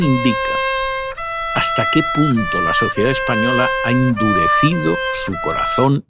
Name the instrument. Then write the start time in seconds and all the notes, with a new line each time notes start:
oboe
0.00 C5
1.16 E5
2.35 D5
2.95 C5
4.16 D5
4.71 C5
5.31 E5